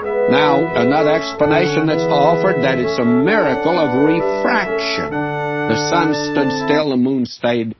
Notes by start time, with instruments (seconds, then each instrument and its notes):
0.00 tuba G#3, trombone B3, horn B4, trumpet E5
0.45 tuba E3
0.72 tuba G#3
0.93 tuba A3, trombone C#4, horn A4
1.38 trombone D4, trumpet F#5
1.44 tuba D3
1.66 trombone C#4
1.87 tuba E3, trombone B3, horn G#4, trumpet E5
2.80 tuba A3, trombone C#4, horn A4
3.25 tuba D4, trombone D4, trumpet F#5
3.51 tuba C#4
3.72 tuba B3, horn B4
3.96 tuba A3
4.18 tuba G3, trumpet E5
4.63 tuba A3, trombone C#4, horn A4
5.08 tuba D3, trombone D4, trumpet F#5
5.91 tuba D4
6.12 trumpet A5
6.37 tuba C4
6.58 trombone E4